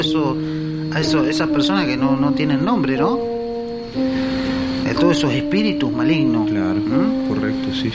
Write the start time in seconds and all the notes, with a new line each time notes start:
0.00 D#3
1.02 D#4
1.48 D4
1.99 C4
2.95 A#3
3.94 C4
4.95 D4
5.91 D#4
6.89 C4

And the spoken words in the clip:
eso, a eso, esas personas que no, no tienen nombre, ¿no? A todos esos espíritus malignos. Claro. ¿Mm? Correcto, sí,